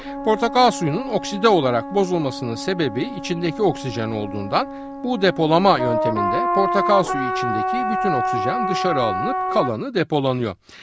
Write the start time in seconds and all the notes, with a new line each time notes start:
0.00 C#4
5.74 D#4
6.15 F4
7.07 F#4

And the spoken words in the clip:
Portakal suyunun okside olarak bozulmasının sebebi içindeki oksijen olduğundan bu depolama yönteminde portakal suyu içindeki bütün oksijen dışarı alınıp kalanı depolanıyor.